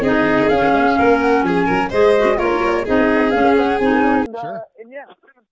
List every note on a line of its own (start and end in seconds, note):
0.00 0.47 C4
0.00 0.51 D#4
0.00 0.96 G#4
0.00 0.48 D#5
0.48 0.97 C#4
0.48 1.91 C#4
0.48 1.19 F5
0.98 1.43 A#3
0.98 1.45 A#4
1.20 1.43 F#5
1.43 1.66 F3
1.43 1.65 G#4
1.43 1.90 G#5
1.65 1.92 F#3
1.65 1.89 A#4
1.89 2.39 G#3
1.89 2.15 G#4
1.89 2.36 C5
1.89 2.38 D#5
2.17 2.36 F#4
2.36 2.86 A#3
2.36 2.84 F4
2.36 2.84 A#4
2.36 2.85 C#5
2.84 3.34 C4
2.84 3.32 D#4
2.84 4.26 G#4
2.84 3.31 D#5
3.31 3.79 C#4
3.31 3.54 F5
3.57 3.78 F#5
3.78 4.26 C4
3.78 4.26 D#4
3.78 4.25 G#5